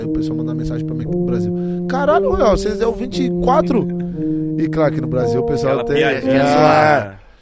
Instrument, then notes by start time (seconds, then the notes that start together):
tuba
0.00 D#3
1.08 F3
2.08 G3
3.12 F3
4.13 D#3
5.18 A#3
6.22 C4